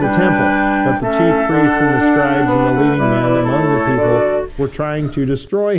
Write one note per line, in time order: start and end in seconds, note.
0.00 0.99 G3
0.00 1.01 D4
0.00 0.98 B4
0.00 1.01 G5
1.00 1.48 A3
1.00 1.49 C#4
1.00 2.48 A4
1.00 1.49 E5
1.48 1.98 D3
1.48 2.97 D4
1.48 2.97 F#5
1.98 2.22 D4
2.22 2.45 C#4
2.45 2.70 B3
2.45 3.43 B4
2.75 2.97 A3
2.97 3.21 G3
2.97 3.96 E4
2.97 3.22 E5
3.21 3.45 E3
3.21 3.46 D5
3.43 3.95 A3
3.43 4.42 A4
3.49 3.97 C#5
3.95 4.44 D3
3.95 4.48 F#4
3.95 4.46 D5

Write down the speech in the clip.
the temple, but the chief priests and the scribes and the leading men among the people were trying to destroy